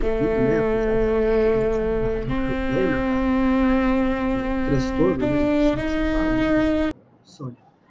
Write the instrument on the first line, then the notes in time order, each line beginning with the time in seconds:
viola
0.02 A3
2.28 C4
5.20 D4
5.76 D#4